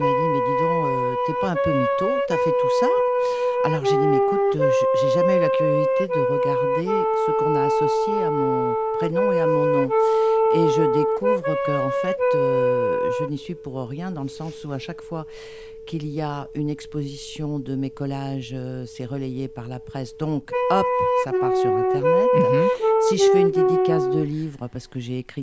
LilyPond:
\new Staff \with { instrumentName = "saxophone" } { \time 4/4 \tempo 4 = 79 b'2 cis''4 b'4~ | b'4 g'4 c''2 | b'4 a'2. | b'4 a'4.~ a'16 b'16 cis''4 |
b'4. a'2~ a'8~ | a'1~ | a'2. b'4 | fis'4 b'4 a'8 g'8 fis'4 | }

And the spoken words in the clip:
m'a dit Mais dis donc, euh, t'es pas un peu mytho T'as fait tout ça? Alors, j'ai dit Mais écoute, euh, j'ai jamais eu la curiosité de regarder ce qu'on a associé à mon prénom et à mon nom. Et je découvre que, en fait, euh, je n'y suis pour rien dans le sens où à chaque fois qu'il y a une exposition de mes collages, euh, c'est relayé par la presse. Donc, hop, ça part sur Internet. Mhm. Si je fais une dédicace de livres, parce que j'ai écrit